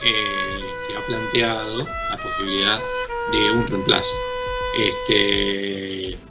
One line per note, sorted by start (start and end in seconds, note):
0.00 0.59 C#5
0.59 1.83 B4
1.85 2.16 E5
2.17 2.45 D#5
2.45 2.76 C#5
2.77 3.08 B4
3.08 3.69 A#4
3.70 5.54 B4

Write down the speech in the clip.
eh, se ha planteado la posibilidad de un reemplazo. Este,